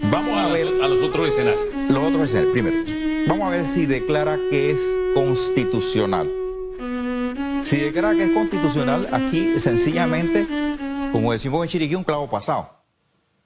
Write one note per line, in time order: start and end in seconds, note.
0.00 0.57 D4
0.58 1.11 F#4
1.11 1.68 G#4
1.72 2.27 C#4
2.27 2.55 F#4
2.59 2.86 E4
2.86 3.40 D#4
3.40 3.96 C#4
3.96 6.79 F#4
6.79 7.35 B3
7.35 7.64 C#4
7.65 7.93 D#4
7.93 8.50 E4
8.52 8.76 D4
8.76 9.04 B3
9.09 9.33 C4
9.33 9.61 E4
9.62 9.90 F4
9.92 10.20 B3
10.20 10.48 E4
10.48 10.76 D4
10.78 11.34 C#4